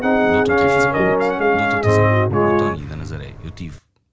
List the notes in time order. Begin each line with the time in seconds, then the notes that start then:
0.00 C4 D#4 G#4 F#5
0.46 C#4 F5
0.91 A#4 D#5
0.97 F#3
1.19 F5
1.29 F#5
1.38 G#3 G#4 F5
1.83 G#2 C4 D#5
2.10 F#4
2.29 C#3 G#3 F4 C#5